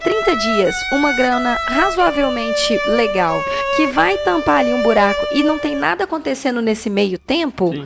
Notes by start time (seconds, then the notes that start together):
0.00 E5
0.65 F#5
1.31 E5
1.99 D5
3.27 C#5
3.94 D5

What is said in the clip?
30 dias, uma grana razoavelmente legal, que vai tampar ali um buraco e não tem nada acontecendo nesse meio tempo, Sim.